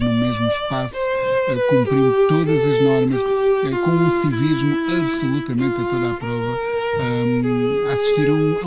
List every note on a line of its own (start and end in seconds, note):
0.00 0.91 D5
0.93 1.54 C5
1.54 1.85 B4
1.85 2.46 G4
2.46 3.08 A4
3.11 3.71 G4
3.71 4.31 F4
4.31 5.55 E4
5.59 6.20 F4
6.20 7.42 A#4
7.42 8.64 G#4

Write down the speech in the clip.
no mesmo espaço, uh, cumprindo todas as normas, uh, com um civismo absolutamente a toda a prova, um, assistiram a